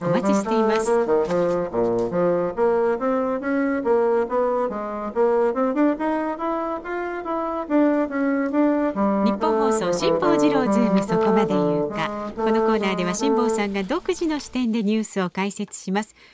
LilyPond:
\new Staff \with { instrumentName = "bassoon" } { \time 4/4 \tempo 4 = 141 f8 g8 a4 ais8 dis8 f4 | ais,4 f4 ais4 c'4 | cis'4 ais4 b4 gis4 | ais4 c'8 d'8 dis'4 e'4 |
f'4 e'4 d'4 cis'4 | d'4 g4 a4 f8 e8 | d4 g4 a4 d4 | gis4 a4 gis4 a4 | }